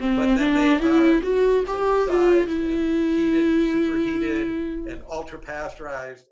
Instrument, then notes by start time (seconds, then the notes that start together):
viola
0.00 C4
0.39 D4
0.79 E4
1.22 F#4
1.67 G4
2.08 F4
2.47 E4